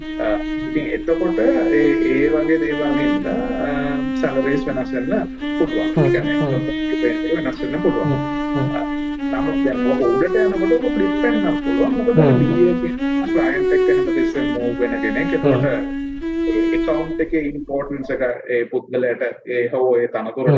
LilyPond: \new Staff \with { instrumentName = "viola" } { \time 4/4 \tempo 4 = 111 dis'2 e'2~ | e'4 d'4 c'2~ | c'2 d'8 dis'8 f'8 d'8 | dis'2 d'2~ |
d'4 cis'4 b8 g'8 fis'8 e'8 | d'4. cis'8 b2 | cis'8 e'8 fis'4 e'8 d'8 cis'4~ | cis'2 e'2 | }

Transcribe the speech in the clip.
ඉතින් එතකොට ඒ ඒ වගේ දේවල් හින්දා සැලරීස් වෙනස් වෙන්න පුළුවන්. ඒ කියන්නේ එක වෙනස් වෙන්න පුළුවන්. නමුත් දැන් ඕක උඩට යනකොට ඕක ෆ්ලිප් වෙන්නත් පුළුවන්. මොකද. BA කියන client එක්ක හැමතිස්සෙම move වෙන කෙනෙක්. එතකොට account එකේ importance එක ඒ පුද්ගලයාට ඒ හෝ ඒ තනතුරට.